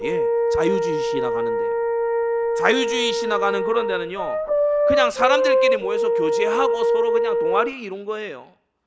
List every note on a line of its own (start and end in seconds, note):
0.00 4.14 A#4
4.14 4.47 D#5
4.48 5.12 D5
5.15 5.80 C5
5.80 7.73 A#4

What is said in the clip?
예, 자유주의 신학 하는데요. 자유주의 신학 하는 그런 데는요 그냥 사람들끼리 모여서 교제하고 서로 그냥 동아리 이룬 거예요.